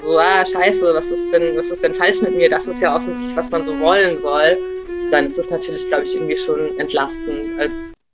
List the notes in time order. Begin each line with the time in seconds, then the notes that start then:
0.00 G#4
0.43 F#4
0.89 F4
1.76 F#4
2.64 B3
3.51 C#4
3.97 F#4
4.86 F4
5.29 F#4
7.05 E4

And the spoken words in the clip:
So, ah, scheiße, was ist denn, was ist denn falsch mit mir? Das ist ja offensichtlich, was man so wollen soll. Dann ist es natürlich, glaube ich, irgendwie schon entlastend, als